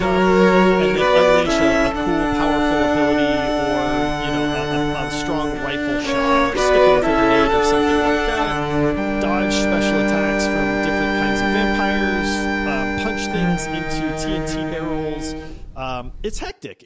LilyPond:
<<
  \new Staff \with { instrumentName = "violin" } { \time 4/4 \tempo 4 = 124 cis''2 d''4 e''4 | fis''1~ | fis''1~ | fis''4. d''4 e''4 fis''8~ |
fis''2~ fis''8 g''4.~ | g''1~ | g''1~ | g''1 | }
  \new Staff \with { instrumentName = "violin" } { \time 4/4 ais'2 b'4 a'4~ | a'1~ | a'1~ | a'8 cis''4 b'4 a'4.~ |
a'2~ a'8 ais'4.~ | ais'1~ | ais'1~ | ais'1 | }
  \new Staff \with { instrumentName = "viola" } { \time 4/4 fis'2. e'4 | d'1~ | d'1~ | d'8 cis'4 fis'4 e'4 d'8~ |
d'1~ | d'1~ | d'1 | dis'1 | }
  \new Staff \with { instrumentName = "cello" } { \time 4/4 fis2 b4 cis'4 | d'1 | d2.~ d8 d'8~ | d'8 ais4 b4 cis'4 d'8~ |
d'4. d4 g4.~ | g1~ | g2.~ g8 f8 | dis1 | }
>>